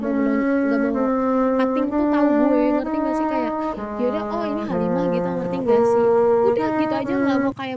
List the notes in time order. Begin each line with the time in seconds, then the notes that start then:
0.00 C#4
0.92 C4
1.90 D4
2.83 D#4
3.76 G#3
4.68 F3
5.65 A#3
6.57 D#4
7.03 C#4